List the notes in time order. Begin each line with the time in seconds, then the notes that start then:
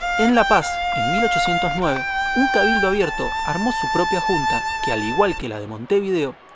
0.00 F5
0.33 G5
0.61 F5
1.82 G5
3.00 A5